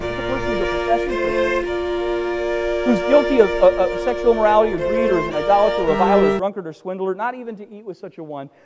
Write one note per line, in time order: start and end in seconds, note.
0.00 0.53 A#2
0.00 5.84 F4
0.00 1.08 A#4
0.00 1.09 D5
0.55 1.09 A#3
1.08 1.62 A3
1.08 1.62 C5
1.08 1.64 C5
1.62 4.76 A#3
1.62 4.77 A#4
1.62 4.77 D5
4.76 5.31 A3
4.76 5.31 C5
5.31 5.86 A#3
5.31 6.39 A#4
5.31 5.85 D5
5.86 6.39 G3
5.86 6.39 G4
5.86 6.39 E5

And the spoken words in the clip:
This is a person who's a professing Christian, who's guilty of, uh, sexual immorality or greed, or is an idolater, or a reviler, a drunkard, or swindler, not even to eat with such a one.